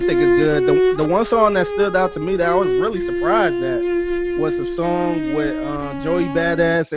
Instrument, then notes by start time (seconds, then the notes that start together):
viola
0.00 F4
0.51 F#4
0.95 G#4
2.41 F#4
2.93 F4
4.80 D#4
5.80 C#4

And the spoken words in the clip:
think it's good. The the one song that stood out to me that I was really surprised at was a song with uh, Joey Badass